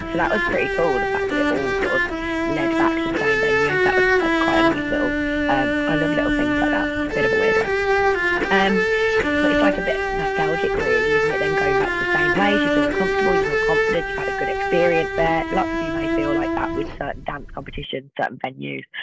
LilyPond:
\new Staff \with { instrumentName = "cello" } { \time 4/4 \tempo 4 = 114 e'8 f'8 g'4. d'8 g'8 f'8 | e'2 a'4 fis'4 | e'4 d'2.~ | d'4. a'4 g'4 f'8 |
g'8 a'4 d'4 g'4.~ | g'8 a'4 g'4 f'4 d'8~ | d'8 g'4 a'4 g'4.~ | g'4 e'2. | }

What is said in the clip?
So that was pretty cool. The fact that it all sort of led back to the same venue. That was a, quite a nice little. Um, I love little things like that. Bit of a weirdo. Um, but it's like a bit nostalgic, really, isn't it? Then going back to the same place, you feel comfortable, you feel confident, you've had a good experience there. Lots of you may feel like that with certain dance competitions, certain venues.